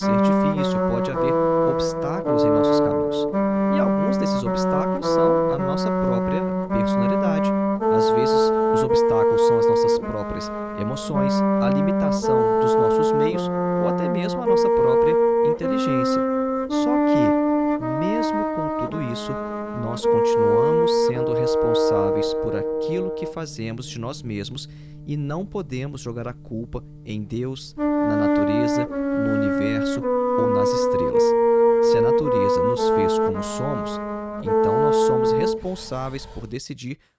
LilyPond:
\new Staff \with { instrumentName = "bassoon" } { \time 4/4 \tempo 4 = 54 g8 fis8 e4 d4 g4 | fis8 e8 fis4 g4 a4 | ais4 gis4 g4 a4 | f4 ais4 c'4 d'4 |
dis'4 gis4 ais4 dis4~ | dis4 d2.~ | d4 d'4 cis'4 b4 | ais4 b8 a8 gis4 a4 | }